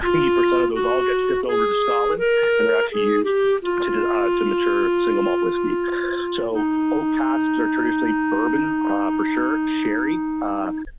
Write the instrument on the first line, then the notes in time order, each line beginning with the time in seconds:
clarinet
0.02 F4
0.73 F#4
1.46 G#4
2.17 A#4
2.91 G#4
3.23 G4
3.61 F4
6.51 D#4